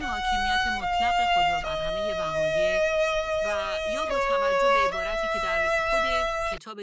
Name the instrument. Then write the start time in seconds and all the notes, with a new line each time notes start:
violin
0.00 F#5
0.81 F5
1.64 D#5
4.09 C#5
4.91 E5